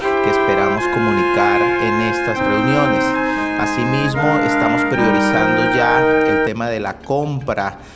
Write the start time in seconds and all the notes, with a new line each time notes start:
0.00 E4 G4 C5 G5
0.77 F4 G#5
2.34 C4 D#4 G5
3.14 G#5
3.35 G#3
4.13 D4 A#4 F5
4.92 G3 D#4 G5
5.35 F3
5.72 D#3